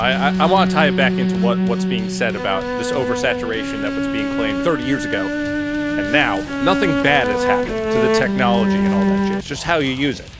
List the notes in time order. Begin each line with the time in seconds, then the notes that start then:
0.02 F#3
2.36 B3
3.55 C#4
4.70 D4
6.47 C#4
7.06 B3
7.68 A3
8.24 G3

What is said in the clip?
I, I, I want to tie it back into what what's being said about this oversaturation that was being claimed 30 years ago. And now, nothing bad has happened to the technology and all that shit. It's just how you use it.